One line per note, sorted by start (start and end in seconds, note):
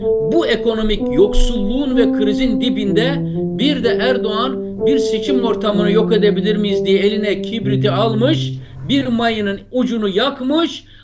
0.00 0.95 A3
0.99 1.91 B3
1.91 2.86 C4
2.86 3.33 E3
3.33 3.81 F3
3.82 4.77 G3
4.78 5.26 A3
5.26 5.72 G3
5.72 6.68 F3
6.68 7.63 G3
7.63 8.58 C3